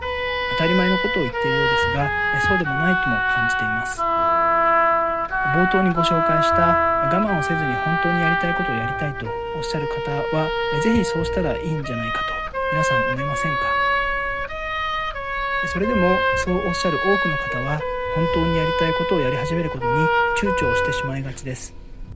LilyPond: \new Staff \with { instrumentName = "oboe" } { \time 4/4 \tempo 4 = 91 b'2 ais'4 gis'4 | fis'2 e'2 | fis'4 e'2 g'4~ | g'2 ais'2~ |
ais'2 dis''4 c''4 | cis''2 dis''4 cis''4 | c''4 cis''2 b'4~ | b'2 ais'4 b'4 | }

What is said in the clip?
当たり前のことを言っているようですがそうでもないとも感じています。冒頭にご紹介した我慢をせずに本当にやりたいことをやりたいとおっしゃる方は是非そうしたらいいんじゃないかと皆さん思いませんか？それでもそうおっしゃる多くの方は本当にやりたいことをやり始めることに躊躇してしまいがちです。